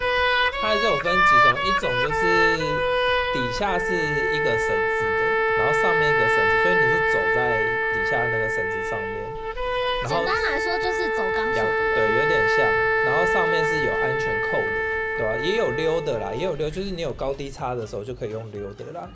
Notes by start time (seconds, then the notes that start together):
0.00 B4
0.52 C#5
1.04 D5
1.54 C#5
1.82 B4
2.09 A4
2.58 B4
3.66 A4
9.55 B4
10.08 A4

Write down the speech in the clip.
它还是有分几种，一种就是底下是一个绳子的，然后上面一个绳子，所以你是走在底下那个绳子上面。简单来说就是走钢索的人，对，有点像。然后上面是有安全扣的。对啊，也有溜的啦，也有溜，就是你有高低差的时候就可以用溜的啦。